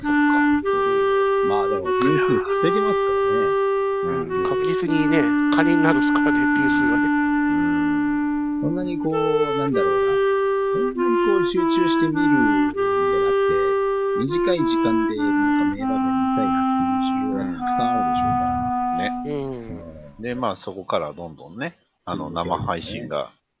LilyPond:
\new Staff \with { instrumentName = "clarinet" } { \time 4/4 \tempo 4 = 99 d'4 g'2 fis'4 | g'2. fis'4 | d'1~ | d'2. a'4 |
g'2 f'4 e'4 | d'4 g'2~ g'8 f'8 | e'4 d'4 c'2~ | c'4 b2. | }